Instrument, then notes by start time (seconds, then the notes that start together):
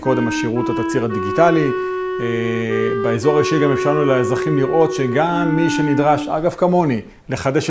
clarinet
0.00 D#4
0.52 E4
1.06 F#4
2.66 G4
3.19 F#4
5.28 D4